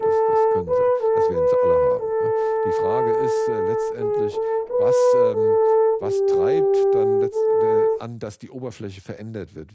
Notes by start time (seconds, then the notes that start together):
0.00 A4
0.67 B4
0.99 A4
1.33 B4
1.99 A4
3.98 G#4
4.33 A4
4.69 B4
5.33 A4
6.01 G4
7.32 A4